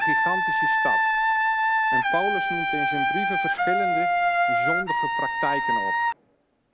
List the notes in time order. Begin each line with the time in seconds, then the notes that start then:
0.00 A5
2.02 G5
3.57 F5
4.86 A#5